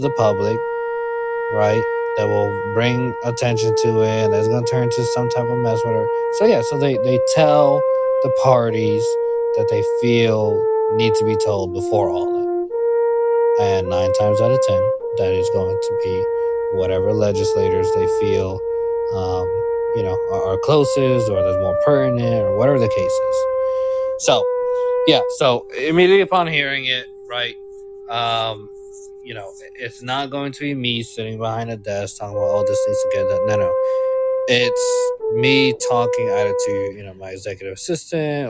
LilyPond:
\new Staff \with { instrumentName = "horn" } { \time 4/4 \tempo 4 = 52 ais'2. a'4 | ais'2 c''4. ais'8~ | ais'4 a'4 f'4 ais'4 | c''4 ais'2 a'4 |
ais'2 c''8 d''8. c''8.~ | c''4 b'4 g'2~ | g'1 | c''2 b'8 a'8 b'4 | }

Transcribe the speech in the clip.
the public, right? That will bring attention to it, and that's going to turn into some type of mess, whatever. So yeah, so they they tell the parties that they feel need to be told before all that, and nine times out of ten, that is going to be whatever legislators they feel, um, you know, are, are closest or that's more pertinent or whatever the case is. So yeah, so immediately upon hearing it, right, um, you know, it's not going to be me sitting behind a desk talking about, all this needs to get done. No, no. It's me talking either to, you know, my executive assistant